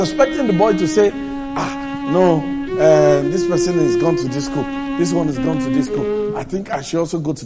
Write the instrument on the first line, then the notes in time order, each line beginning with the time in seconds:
viola
0.00 D#4
1.10 C#4
2.67 F#4
3.21 F4
4.26 C#4
5.34 C4
5.86 G#3